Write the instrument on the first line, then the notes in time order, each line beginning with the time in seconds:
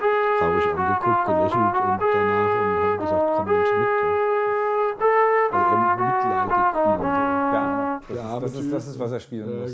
trombone
0.00 G#4
0.76 F#4
1.02 F4
1.26 D#4
1.50 F4
1.73 F#4
2.00 G#4
2.99 D#4
3.46 G#4
5.00 A4
5.52 F4
5.98 F#4
6.49 F4
6.74 D#4
7.01 C#4